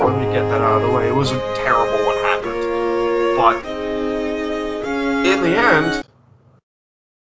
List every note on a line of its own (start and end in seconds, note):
0.00 1.24 G#2
0.00 1.20 C4
0.00 1.23 D#4
0.00 1.22 G#4
1.22 2.44 G#3
1.22 2.42 G#4
1.22 2.43 C5
1.22 2.42 D#5
2.42 3.61 A#3
2.42 3.62 F4
2.42 3.63 A#4
2.42 3.63 C#5
3.61 4.81 C4
3.61 4.83 D#4
3.61 6.02 G#4
3.61 4.83 D#5
4.83 5.44 C#4
4.83 6.02 C#4
4.83 5.43 F5
5.44 6.02 D#4
5.44 6.02 F#5